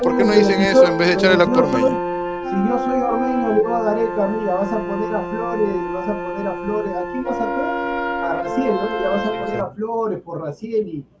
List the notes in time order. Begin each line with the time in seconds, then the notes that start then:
0.00 A#3 E4 C5 G5
0.65 A3
1.24 G3 F4 A5
1.82 F3
2.41 C4 G5
3.03 E4
3.60 F3 F4 A5
7.23 C#4 A#4 F5
8.43 A3 C5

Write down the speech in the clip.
¿Por qué no dicen eso en vez de echarle la culpa a Ormeño? Si yo soy Ormeño, le digo a Gareca, mira, vas a poner a Flores, vas a poner a Flores. ¿A quién más sacó? A Raciel, ¿no? Ya vas a poner a Flores por Raciel y